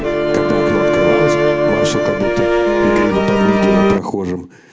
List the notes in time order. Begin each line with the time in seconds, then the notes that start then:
0.00 D3 A3 F4 D5
2.20 A#3 F4 A#4
2.65 G#3
3.09 G3 G4 D#5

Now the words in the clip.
Когда окно открывалось, маршал как будто игриво подмигивал прохожим.